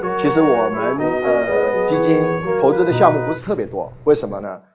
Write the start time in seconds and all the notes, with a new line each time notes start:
0.00 F#3 F#4 A#4 C#5
0.72 E4 G#4
0.97 B3 D#4 F#4 D#5
1.23 A#3 C#4
1.45 G#3 B3 G#4
1.72 F#3
1.92 E3 C#5
2.42 F#3 A#3 F#4
2.71 B4
2.90 B2 D#4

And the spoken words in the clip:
其实我们呃基金投资的项目不是特别多，为什么呢？